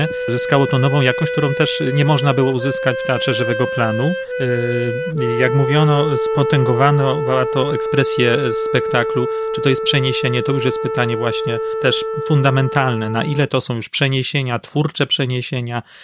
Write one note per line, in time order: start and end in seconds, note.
0.00 2.55 B4
2.57 4.27 C5
4.27 5.13 B4
5.14 13.49 A4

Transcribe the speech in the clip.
Zyskało to nową jakość, którą też nie można było uzyskać w teatrze żywego planu. Y, jak mówiono, spotęgowano to ekspresję spektaklu. Czy to jest przeniesienie? To już jest pytanie właśnie też fundamentalne. Na ile to są już przeniesienia, twórcze przeniesienia,